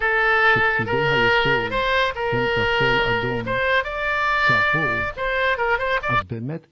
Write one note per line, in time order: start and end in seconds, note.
0.00 0.86 A4
0.86 1.70 A#4
1.70 2.13 C5
2.15 3.43 A#4
3.46 3.84 C5
3.84 5.12 D5
5.16 5.57 C5
5.57 5.78 A#4
5.78 5.99 C5
6.02 6.22 D5